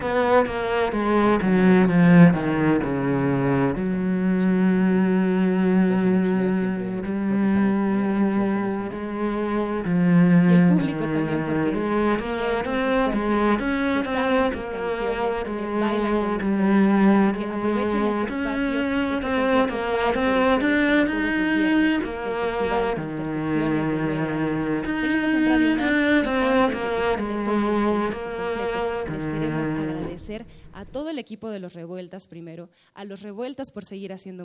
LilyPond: \new Staff \with { instrumentName = "cello" } { \time 4/4 \tempo 4 = 64 b8 ais8 gis8 fis8 f8 dis8 cis4 | fis2.~ fis8 g8~ | g4. gis4 f4 dis8~ | dis8 gis8 ais8 c'8 gis8 cis'8 c'8 ais8~ |
ais8 gis4 g4 gis4 cis'8~ | cis'8 c'8 ais8 c'8 d'8 dis'4 ais8~ | ais8 dis2 dis'4 d'8 | c'8 ais8 gis4 ais4 dis4 | }